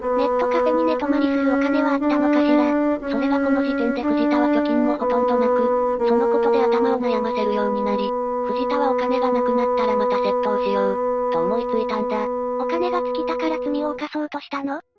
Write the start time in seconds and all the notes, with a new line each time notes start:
0.00 B3
1.01 C#4
1.99 D4
3.00 C#4
4.01 D4
4.99 B3
5.98 A#3
6.98 B3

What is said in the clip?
ネットカフェに寝泊まりするお金はあったのかしら？それがこの時点で藤田は貯金もほとんどなく、そのことで頭を悩ませるようになり、藤田はお金がなくなったらまた窃盗しよう、と思いついたんだ。お金が尽きたから罪を犯そうとしたの